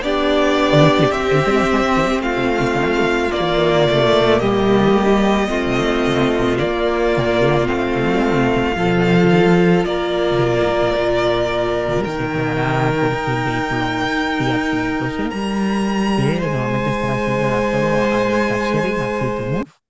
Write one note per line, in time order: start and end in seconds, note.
0.00 1.09 B3
0.00 1.12 D4
0.00 2.22 G4
0.00 1.11 D5
1.11 3.30 C4
1.11 2.19 C4
1.11 2.20 E5
2.19 3.28 A3
2.19 4.39 F4
2.19 3.31 F5
3.30 5.48 A#3
3.30 3.88 A#3
3.30 4.39 D5
3.88 4.40 A3
4.39 5.49 G3
4.39 5.48 G4
4.39 6.57 D#5
5.48 6.58 A3
5.48 6.57 C4
5.48 8.76 F4
6.57 7.65 A#3
6.57 7.67 A#3
6.57 7.67 D5
7.65 8.75 A3
7.65 8.74 C4
7.65 9.85 F5
8.75 9.85 F3
8.75 12.02 F4
8.75 9.87 A4
9.85 10.94 A#3
9.85 16.37 A#4
9.85 12.03 D5
10.94 12.03 A#2
12.02 13.12 D#3
12.02 19.63 D#4
12.02 15.30 G5
13.12 15.30 D#4
15.30 16.41 G3
15.30 16.39 A#5
16.37 19.63 G#3
16.37 19.63 C5
16.37 19.63 G#5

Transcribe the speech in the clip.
os explico. El tema está que eh, Stellantis quiere probar una solución nueva en Madrid, ¿vale? Para poder cambiar la batería o intercambiar la batería del vehículo eléctrico, ¿vale? Se probará con 100 vehículos Fiat 500e, que normalmente estará siempre adaptado al car sharing, a Free to Move,